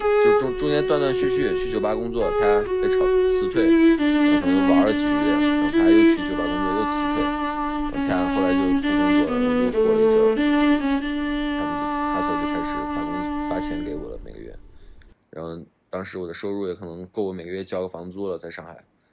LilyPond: \new Staff \with { instrumentName = "viola" } { \time 4/4 \tempo 4 = 136 gis'4 fis'2.~ | fis'4 gis'4 fis'2 | e'4 d'4 cis'4 d'4~ | d'4 e'4 d'2~ |
d'2 cis'2 | d'4 b4 a4. d'8~ | d'8 cis'8 d'2.~ | d'1 | }